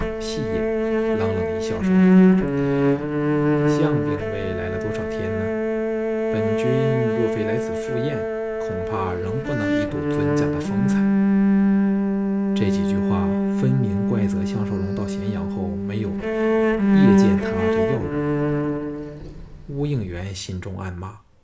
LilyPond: \new Staff \with { instrumentName = "cello" } { \time 4/4 \tempo 4 = 100 a2. fis4 | cis4 d2 a4~ | a1~ | a2.~ a8. d'16~ |
d'8 d4~ d16 g2~ g16~ | g1~ | g2. a4 | g4 a4 d2 | }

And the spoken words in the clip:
细眼，冷冷一笑说：“项兵卫来了多少天呢？本君若非来此赴宴，恐怕仍不能一睹尊驾的风采。”这几句话分明怪责项少龙到咸阳后没有夜见他这要人。乌应元心中暗骂，